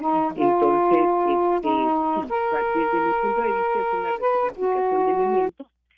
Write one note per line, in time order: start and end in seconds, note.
0.00 0.32 D#4
0.34 1.60 F4
1.60 2.25 D#4
2.29 4.19 A#4
4.19 4.51 B4
4.55 5.49 F#4